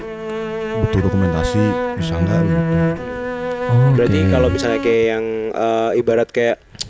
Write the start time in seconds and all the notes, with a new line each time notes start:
0.00 A3
0.99 B3
1.98 E3
2.96 B3
3.96 C#4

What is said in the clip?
butuh dokumentasi bisa nggak begitu Oh, Berarti oke. kalau misalnya kayak yang eh, ibarat kayak